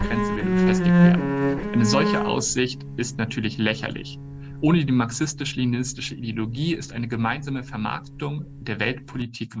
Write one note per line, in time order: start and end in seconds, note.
0.00 0.39 G#3
0.41 0.79 F#3
0.79 1.17 F3
1.17 1.57 C#3
1.62 2.41 G#3
2.41 9.21 C#3